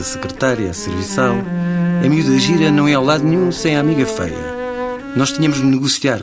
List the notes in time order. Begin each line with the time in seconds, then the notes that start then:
0.00 C4
0.38 A#3
0.75 G#3
1.08 G3
1.44 F3
2.13 G3
2.84 C3
3.56 A3
4.29 B3
5.00 C#4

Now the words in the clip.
a secretária, a serviçal. A miúda gira não ia ao lado nenhum sem a amiga feia. Nós tínhamos de negociar